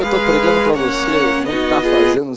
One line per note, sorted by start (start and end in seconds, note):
0.00 0.73 G#3
0.00 0.75 G#4
0.00 0.73 B4
0.00 0.72 F5
0.73 1.43 A#3
0.73 1.46 C#4
0.73 1.45 C#5
0.73 1.45 F#5
1.43 2.15 B3
1.43 1.81 D#4
1.43 2.17 D#5
1.51 1.83 F#4
1.81 2.17 F4
1.81 2.18 G#4